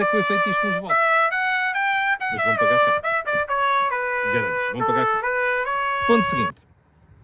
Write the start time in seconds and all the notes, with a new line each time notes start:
0.00 D5
0.88 E5
1.30 F#5
1.74 G5
2.20 F#5
2.38 E5
2.57 D5
3.03 E5
3.25 D5
3.48 C#5
3.90 B4
4.79 A4
5.22 B4
5.65 C#5